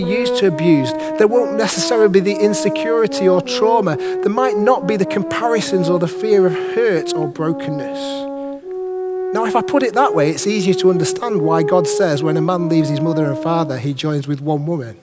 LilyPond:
\new Staff \with { instrumentName = "horn" } { \time 4/4 \tempo 4 = 139 b4 dis'2 cis'4 | e'4 dis'2 cis'4 | b4 fis'4 gis'4 cis'8 dis'8 | e'8 dis'8 cis'4 fis'2 |
f'4 cis'2. | fis'2. gis'4 | fis'2 gis'2 | fis'4 dis'2. | }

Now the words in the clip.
used to abuse. There won't necessarily be the insecurity or trauma. There might not be the comparisons or the fear of hurt or brokenness. Now, if I put it that way, it's easier to understand why God says when a man leaves his mother and father, he joins with one woman.